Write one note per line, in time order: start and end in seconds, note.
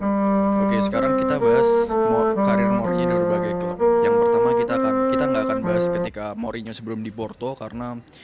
0.00 0.91 G3
0.91 1.38 C4
1.39 1.86 A#3
1.87 2.34 A3
2.34 2.81 G3
2.83 3.76 F3
3.78 4.67 A#3
4.67 5.61 C4
5.62 6.08 F3